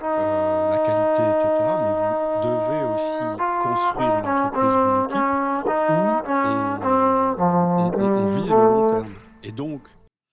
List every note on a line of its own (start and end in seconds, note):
0.00 3.38 D#4
3.38 3.95 F4
3.98 4.23 D#4
4.23 4.52 C#4
4.54 5.09 C4
5.09 5.65 C#4
5.67 6.23 D#4
6.24 6.81 C#4
6.82 7.36 C4
7.36 7.93 F3
7.93 8.46 G3
8.46 9.03 A3